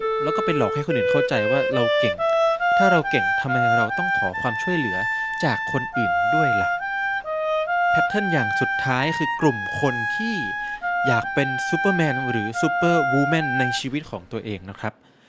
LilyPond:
\new Staff \with { instrumentName = "clarinet" } { \time 4/4 \tempo 4 = 139 a'2 b'4 c''4 | d''4 e''4 f''4 g''4 | f''4 g''4 a''2~ | a''4.~ a''16 f''2 g''16~ |
g''8. dis''4 f''4 g''4~ g''16~ | g''8. ais''4 gis''2~ gis''16~ | gis''4 f''4 g''2~ | g''4 f''2 g''4 | }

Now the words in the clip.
แล้วก็ไปหลอกให้คนอื่นเข้าใจว่าเราเก่งถ้าเราเก่งทำไมเราต้องขอความช่วยเหลือจากคนอื่นด้วยล่ะแพทเทิร์นอย่างสุดท้ายคือกลุ่มคนที่ อยากเป็นซูเปอร์แมนหรือ superwoman ในชีวิตของตัวเองนะครับ